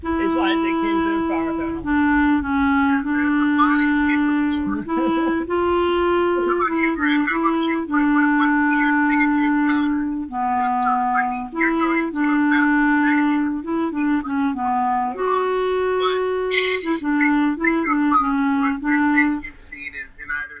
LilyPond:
\new Staff \with { instrumentName = "clarinet" } { \time 4/4 \tempo 4 = 99 e'2. d'4 | cis'4 d'2. | e'4 f'2 e'8 d'8 | e'4 d'2.~ |
d'4 b2 e'4 | d'2~ d'8 e'8 d'8 cis'8 | b4 fis'2~ fis'8. e'16 | d'4 e'8 d'8 cis'4 d'4 | }